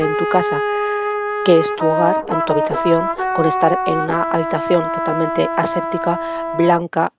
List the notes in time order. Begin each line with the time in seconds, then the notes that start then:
0.00 G#4
1.78 D#4
2.30 E4
2.48 D#4
2.73 E4
3.18 F#4
4.10 E4